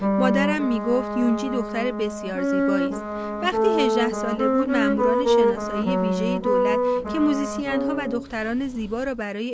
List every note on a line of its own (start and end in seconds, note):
0.00 0.57 G3
0.57 2.33 G#3
2.33 2.90 C#4
2.90 3.49 G#3
3.51 4.10 A3
4.10 4.37 G#3
4.37 4.66 C4
4.66 4.96 C#4
4.96 5.23 B3
5.23 5.53 A#3
5.55 5.84 G#3
5.84 6.41 F#3
6.41 7.00 B3
7.04 7.62 G#3
7.62 8.21 C#3